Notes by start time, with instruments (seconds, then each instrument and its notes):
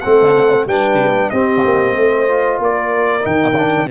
0.00 tuba A3, trombone C4, horn A4, trumpet F#5
0.65 tuba G3, trombone D4, horn B4, trumpet G5
1.30 tuba C4, trombone C4, horn G4, trumpet D#5
1.64 tuba A#3
1.95 tuba A3, horn C5
2.28 trombone F4
2.59 tuba A#3, horn A#4, trumpet D5
3.21 tuba D#3, trombone D#4, trumpet G5
3.56 trombone D4